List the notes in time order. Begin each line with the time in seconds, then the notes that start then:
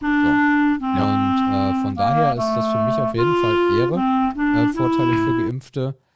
0.01 D4
0.79 C4
1.96 A#3
2.35 A3
3.15 F4
3.93 C4
4.35 D4
4.73 E4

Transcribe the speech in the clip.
So. Ja. Und äh, von daher ist das für mich auf jeden Fall Ehre, äh, Vorteile für Geimpfte.